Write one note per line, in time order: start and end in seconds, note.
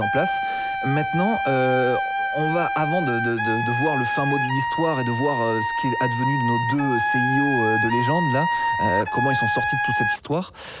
0.00 3.37 G5
3.37 4.49 G#5
4.49 6.75 A#5
6.77 7.89 G#5
7.89 9.03 A#5
9.05 10.16 G#5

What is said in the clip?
en place. Maintenant, euh, on va, avant de, de- de- de voir le fin mot de l'histoire et de voir euh, ce qui est advenu de nos deux CIO de légende, là, euh, comment ils sont sortis de toute cette histoire,